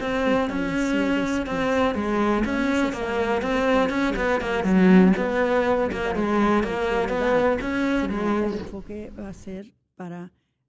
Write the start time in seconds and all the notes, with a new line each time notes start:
0.00 C4
0.49 C#4
1.46 C4
1.94 G#3
2.44 C#4
2.92 A#3
3.41 C4
3.89 C#4
4.16 B3
4.40 A#3
4.63 F#3
5.16 B3
5.92 A#3
6.15 G#3
6.63 A#3
7.08 B3
7.61 C#4
8.09 G#3